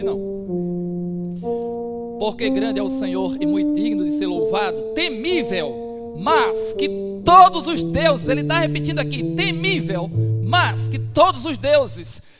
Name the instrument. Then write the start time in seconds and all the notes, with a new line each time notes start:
tuba
0.00 G3
0.47 F3
1.42 A#3
2.41 C4
3.38 D4
4.34 A3
5.29 A#3
6.27 A3
6.74 G3
7.24 F#3
7.72 E3
8.22 D3
9.15 E3
10.13 A2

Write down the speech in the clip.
não? Porque grande é o Senhor e muito digno de ser louvado, temível, mas que todos os deuses, ele está repetindo aqui, temível, mas que todos os deuses,